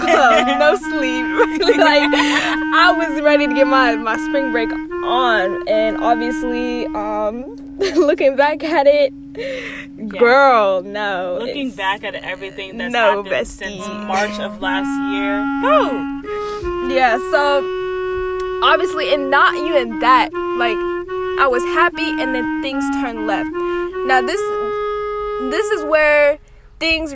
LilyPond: \new Staff \with { instrumentName = "clarinet" } { \time 4/4 \tempo 4 = 74 b4 dis'4 d'4 dis'4 | d'4 dis'4 f'4 dis'4~ | dis'4 cis'2.~ | cis'1~ |
cis'4 gis4 cis'2 | gis'8 f'8 fis'2. | f'8 dis'8 f'4 fis'8 f'8 dis'4 | cis'8 dis'8 f'8 fis'8 gis'2 | }